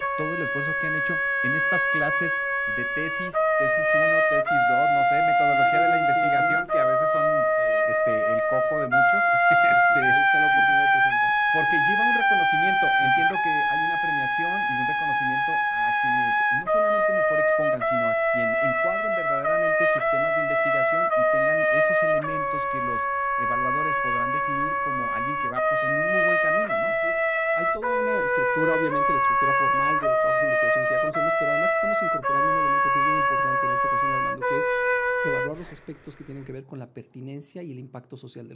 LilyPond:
\new Staff \with { instrumentName = "trumpet" } { \time 4/4 \tempo 4 = 54 cis''2. dis''4 | f''2 dis''2 | f''4 g''4 gis''4 g''4 | gis''2. dis''4 |
e''4. dis''8 e''4 dis''4 | cis''2. dis''4 | e''4 b'4 cis''4 dis''4 | e''4 cis''2 b'4 | }